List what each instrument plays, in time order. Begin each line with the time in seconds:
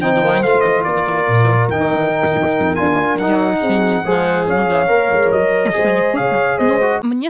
0.00 tuba C4, trombone D#4, horn C5, trumpet G5
0.22 tuba A#3
0.42 tuba A3, trombone F4, trumpet F5
0.60 trumpet D#5
0.83 tuba A#3, horn A#4, trumpet D5
1.27 tuba A#2
1.70 tuba D#3, trombone D#4, trumpet G5
2.31 tuba D#4
2.75 tuba D4, trombone F4, trumpet G#5
3.18 tuba D#4, trombone D#4, trumpet F#5
3.60 tuba C4, horn G#4
4.04 tuba G#3, trombone G#4, horn C5
4.46 tuba C#4, horn C#5, trumpet F5
4.87 tuba A#3, trombone A#4
5.12 tuba G#3
5.31 tuba F#3, trumpet D#5
5.72 tuba G#3, trombone G#4, horn C5
6.15 tuba C#3, horn C#5, trumpet F5
6.57 tuba G#3, horn C5, trumpet D#5
6.81 trombone F#4